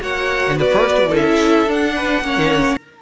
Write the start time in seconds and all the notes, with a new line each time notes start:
0.00 A#3 F#4 C#5 F#5
0.54 B3 B4 D5
1.09 C#4 E4 A4
1.16 E5
1.66 D4 F#5
1.95 B4
2.20 A#3 C#4 C#5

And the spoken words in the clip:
And the first of which is